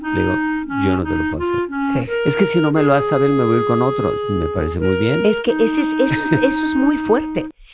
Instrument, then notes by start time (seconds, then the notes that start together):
clarinet
0.00 D#4
0.66 C#4
1.01 D#4
1.36 F4
1.68 C#4
2.06 A#4
2.72 G#4
4.78 A#4
5.45 D#4